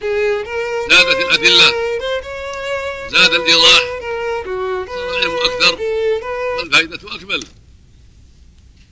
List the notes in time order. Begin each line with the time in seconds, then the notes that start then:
0.01 G#4
0.44 A#4
0.89 C5
1.34 A#4
1.99 C5
2.22 C#5
3.11 B4
4.00 A#4
4.45 F#4
4.86 B4
5.78 A4
6.21 B4